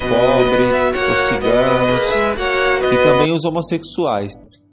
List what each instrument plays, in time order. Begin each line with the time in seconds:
0.00 cello B2, viola F#4, violin B4 D#5
0.47 cello B3
0.72 violin E5
0.92 cello A#3, violin C#5 F#5
1.41 cello B3, violin B4 D#5
1.87 cello A#3, viola G#4
2.09 cello G#3, violin E5
2.35 cello A#3, viola F#4, violin C#5 F#5
2.79 cello B3, violin B4 D#5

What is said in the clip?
pobres, os ciganos e também os homossexuais,